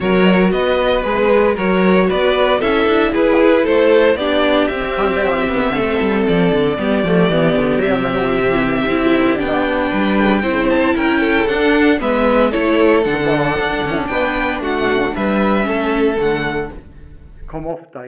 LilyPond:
<<
  \new Staff \with { instrumentName = "violin" } { \time 4/4 \tempo 4 = 115 cis''4 dis''4 b'4 cis''4 | d''4 e''4 b'4 c''4 | d''4 e''2. | d''2. e''4~ |
e''2 g''2~ | g''8 a''8 g''4 fis''4 e''4 | cis''4 fis''2 g''4 | fis''4 e''2 fis''4 | }
  \new Staff \with { instrumentName = "violin" } { \time 4/4 ais'4 b'2 ais'4 | b'4 a'4 gis'4 a'4 | g'2. a'4~ | a'4 g'2.~ |
g'2. b'4 | c''4 ais'8 a'4. b'4 | a'2. b'4 | fis'4 b'4 a'2 | }
  \new Staff \with { instrumentName = "viola" } { \time 4/4 fis'2 gis'4 fis'4~ | fis'4 e'2. | d'4 c'2.~ | c'4 b8 a8 b4 c'4~ |
c'4 e'4 d'2 | e'2 d'4 b4 | e'4 d'2.~ | d'2 cis'4 a4 | }
  \new Staff \with { instrumentName = "cello" } { \time 4/4 fis4 b4 gis4 fis4 | b4 cis'8 d'8 e'4 a4 | b4 c'4. b8 a8 g8 | f8 d8 g8 f8 e8 d8 c4~ |
c4 c'4 b4 g4 | c'4 cis'4 d'4 gis4 | a4 d4 d'8 cis'8 b4 | a4 g4 a4 d4 | }
>>